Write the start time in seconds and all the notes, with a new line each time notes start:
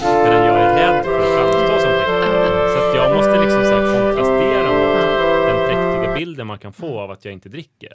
0.00 D3 F4 A4 F5
0.54 B4
1.02 E3 G4 C5 E5
2.04 F3 A4 D5
3.08 G3 G4 B4
4.13 C3 C5 E5
4.65 D3
5.16 E3
5.70 F3